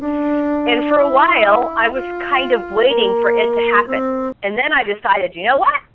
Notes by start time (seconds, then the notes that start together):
0.00 D4
0.96 E4
1.93 F4
2.88 A#3
3.86 C4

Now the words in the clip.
And for a while, I was kind of waiting for it to happen. And then I decided, you know what?